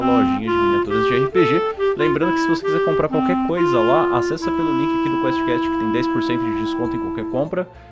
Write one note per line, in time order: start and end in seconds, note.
0.00 0.40 C4
0.45 0.87 F4
0.87 1.31 G4
1.31 1.75 A4
1.76 1.96 G4
1.96 2.18 F4
2.19 2.61 E4
2.61 3.04 G4
3.09 3.52 C4
3.52 4.38 F4
4.38 7.45 E4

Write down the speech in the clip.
lojinha de miniaturas de RPG. Lembrando que se você quiser comprar qualquer coisa lá, acessa pelo link aqui do QuestCast que tem 10% de desconto em qualquer compra.